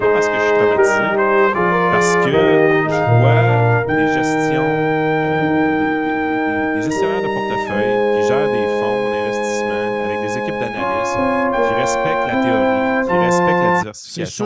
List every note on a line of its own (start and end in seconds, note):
0.00 0.75 G#3
0.00 1.51 D#4
0.00 0.74 G#4
0.00 0.77 C5
0.74 1.52 G3
0.74 1.51 G4
0.74 1.16 A#4
1.17 1.54 C5
1.54 2.32 F3
1.54 2.31 F4
1.54 1.71 G#4
1.54 2.31 D5
1.71 1.90 A#4
1.91 2.28 G#4
2.28 3.05 D#3
2.28 2.69 A#3
2.28 2.86 G4
2.28 2.90 D#5
2.70 3.46 D#4
2.87 3.07 G#4
2.87 3.87 F5
3.05 3.82 A#2
3.05 7.69 A#4
3.46 3.83 D4
3.83 5.39 D#3
3.83 10.75 D#4
3.83 6.90 G5
5.39 6.93 D#4
6.90 7.71 G3
6.90 7.66 A#5
7.66 10.76 G#3
7.66 10.76 C5
7.66 11.51 G#5
10.76 11.15 C#4
10.76 12.29 F4
10.76 12.29 C#5
11.15 11.54 C4
11.51 12.32 A#3
11.51 13.05 G5
12.29 13.08 C4
12.29 13.06 E4
12.29 13.83 C5
13.06 13.83 F3
13.06 13.83 F4
13.06 13.83 A5